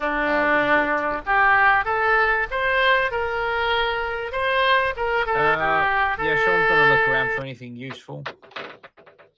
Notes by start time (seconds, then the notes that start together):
0.00 D4
1.25 G4
1.84 A4
2.50 C5
3.11 A#4
4.32 C5
4.96 A#4
5.25 A4
5.59 G4
6.17 A4